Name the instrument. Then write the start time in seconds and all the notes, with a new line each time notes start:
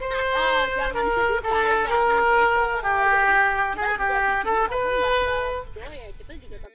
oboe
0.00 C5
0.94 A#4
1.43 A4
1.89 A#4
2.82 G4
3.76 G#4
3.98 G4
4.44 A4
4.70 B4